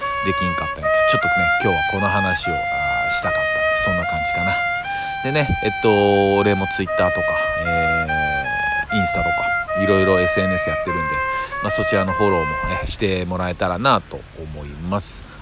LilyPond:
\new Staff \with { instrumentName = "trumpet" } { \time 4/4 \tempo 4 = 149 cis''2 dis''4 f''4 | g''4 gis''4 f''2 | dis''2 f''2 | g''1~ |
g''4 dis''2 f''4 | g''4 gis''4 f''2 | dis''2. c''4~ | c''8 cis''8 dis''4 c''2 | }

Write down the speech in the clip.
できんかったんやけどちょっとね今日はこの話をあしたかったんでそんな感じかな でね、えっと、俺も Twitter とか、えー、インスタとか、いろいろ SNS やってるんで、まあ、そちらのフォローも、えしてもらえたらなと思います。